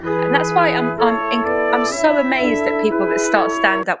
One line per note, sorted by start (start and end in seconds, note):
0.00 0.95 E3
0.00 0.97 G#4
0.00 0.98 B4
0.00 0.50 B4
0.50 2.40 E4
0.96 1.44 A3
0.96 1.92 A4
0.96 1.44 C#5
1.44 1.89 B3
1.44 1.91 D5
1.89 2.37 C#4
1.89 3.82 E4
1.89 2.86 E5
2.41 2.88 D4
2.41 2.88 A4
2.88 3.83 E4
2.88 3.31 G#4
2.88 3.35 B4
3.31 3.55 A4
3.31 3.83 C#5
3.62 3.83 A#4